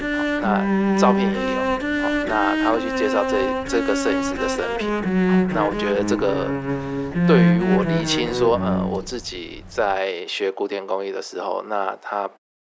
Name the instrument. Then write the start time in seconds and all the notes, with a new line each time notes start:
cello
0.00 D4
0.42 G3
1.34 C4
1.80 D4
2.29 D#4
2.74 C4
3.67 C#4
4.36 C4
4.58 A#3
4.79 G#3
5.04 F#3
5.51 D#3
5.72 G#3
5.98 G#2
6.18 C#3
7.15 F3
7.60 F#3
7.83 E3
8.03 D#3
8.28 B2
8.52 F#2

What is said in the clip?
好，那照片也有，好，那他会去介绍这这个摄影师的生平，好，那我觉得这个。对于我厘清说，呃，我自己在学古典工艺的时候，那他